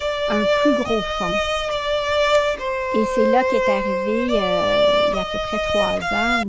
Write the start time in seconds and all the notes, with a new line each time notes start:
0.00 D5
0.85 D#5
1.70 D5
2.58 C5
4.28 D5
5.13 D#5
6.01 F5